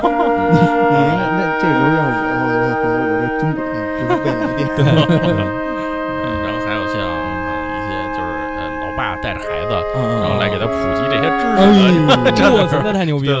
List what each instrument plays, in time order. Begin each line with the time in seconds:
0.00 bassoon A#3, clarinet D4, oboe A#4, flute F5
1.16 bassoon D#4, clarinet D#4, flute G5
2.37 bassoon D#3
3.53 bassoon G#3, oboe C5, flute D#5
7.06 flute G#5
9.40 clarinet G#4, flute D#5
10.59 bassoon C#4, oboe C#5, flute E5
11.20 flute F#5
11.76 bassoon F3, oboe B4, flute G#5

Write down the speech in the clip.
你！你应该那这时候要是我的话，我就会回答我这中古店，不是未来店。对，对，然后还有像呃一些就是呃老爸带着孩子，然然后来给他普及这些知识哎的。呀，我操，那太牛逼了！